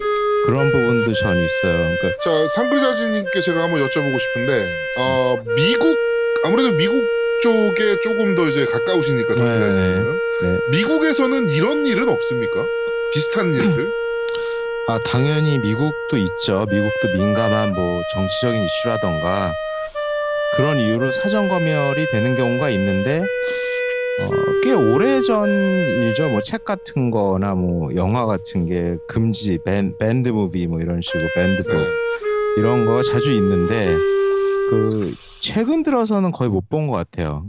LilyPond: \new Staff \with { instrumentName = "clarinet" } { \time 4/4 \tempo 4 = 55 gis'8 ais'8 c''4 d''4 c''4~ | c''4 ais'2.~ | ais'1~ | ais'2.~ ais'16 c''8 d''16~ |
d''16 dis''2 d''4 c''8.~ | c''4~ c''16 b'4 g'4 c''8.~ | c''16 ais'2.~ ais'8.~ | ais'8 c''8 ais'8 gis'4. g'4 | }